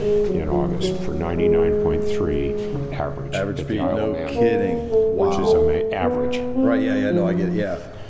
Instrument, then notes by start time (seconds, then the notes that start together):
tuba
0.00 G#3
0.27 F#3
0.50 F3
0.81 F#3
1.35 G#3
2.72 C#3
3.81 C#4
4.35 A#3
4.90 A3
5.17 G3
5.43 A3
6.01 B3
6.54 C4
7.09 F3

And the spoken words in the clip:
in August for 99.3 average. Average speed, no Man, kidding. Wow. Which is ama- average Right, yeah, yeah, no, I get it, yeah.